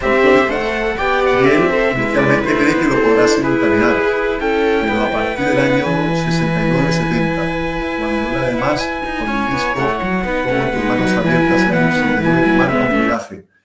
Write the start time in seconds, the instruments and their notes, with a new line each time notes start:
0.00 cello C4, viola G4 C5, trumpet E5
0.46 cello A3, viola A4, trumpet F#5
0.97 cello B3, viola G4 D5, trumpet G5
1.25 trumpet F#5
1.45 cello C4, trumpet E5
1.69 viola A4 C5
1.95 cello G#3, viola E4 B4
2.17 trumpet D5
2.44 cello A3, trumpet C5
2.67 cello B3
2.92 cello C4, viola A4
3.15 cello D4
3.42 cello E4, viola G#4, trumpet B4
4.40 cello C#4, viola A4, trumpet G5
4.86 cello B3, viola B4
5.13 cello A3
5.36 cello B3, viola D#4, trumpet F#5
5.84 cello E3, viola E4, trumpet G#5
7.80 cello E4
8.57 trumpet F#5
8.78 trumpet G#5
9.05 cello D#4
9.27 cello C#4, viola C#5
9.52 cello B3
9.75 cello A3, trumpet F#5
10.02 cello F#3
10.22 cello B3, viola D#4 B4
10.47 cello A3, viola C#4
10.73 cello G#3, viola D#4
10.97 cello F#3
11.21 cello E3, viola E4, trumpet G#5
11.47 cello F#3
11.71 cello E3, viola B3, trumpet F#5
11.95 cello D#3
12.19 cello E3, viola E4, trumpet G#5
12.45 cello F#3
12.66 cello G#3, viola B3, trumpet E5
12.90 cello A3, viola C#4